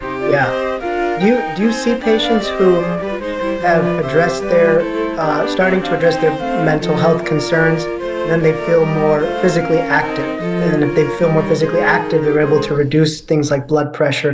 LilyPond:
<<
  \new Staff \with { instrumentName = "flute" } { \time 4/4 \tempo 4 = 150 c''8 d''8 dis''4 f''4 g''4 | gis''4 g''8 f''8 dis''4 d''4 | c''4 d''4 e''4 d''4 | c''4 d''4 e''8 f''8 g''4 |
f''4 dis''4 d''2 | c''4 d''4 dis''4 f''4~ | f''4 dis''2 cis''4 | dis''8 cis''8 c''4 ais'4 c''4 | }
  \new Staff \with { instrumentName = "violin" } { \time 4/4 g'4 c''4 ais'2 | c''4 d''4. c''4 b'8 | c''4. b'8 c''4 b'4 | a'4 g'2 c''4~ |
c''4 a'4 ais'2 | c''4 ais'2 c''4 | ais'2 a'4 ais'4~ | ais'4 gis'4. g'8 gis'4 | }
  \new Staff \with { instrumentName = "viola" } { \time 4/4 dis'8 f'8 g'4 f'4 dis'4~ | dis'4 d'4 g'4 gis'8 g'16 f'16 | dis'8 e'8 f'4 g'4. f'8 | e'4 d'4 c'8 d'8 dis'4 |
c'4 f'2.~ | f'2 g'4 f'8 dis'8 | cis'4 dis'4 f'2 | dis'1 | }
  \new Staff \with { instrumentName = "cello" } { \time 4/4 c4 c'4 d'4 dis'4 | c'4 b4 c'4 f8 g8 | gis8 g8 f4 c4 g4 | a4 b4 c'2 |
a4 f4 ais2 | a4 ais8 a8 g4 a4 | ais4 c'4 f4 ais4 | g4 gis4 dis4 gis4 | }
>>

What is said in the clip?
Yeah. Do you do you see patients who have addressed their uh, starting to address their mental health concerns and then they feel more physically active. And if they feel more physically active, they're able to reduce things like blood pressure,